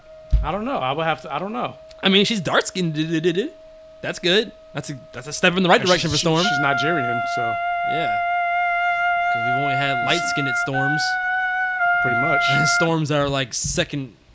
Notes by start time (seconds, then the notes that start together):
0.00 D#5
6.42 F5
10.72 F#5
11.79 F5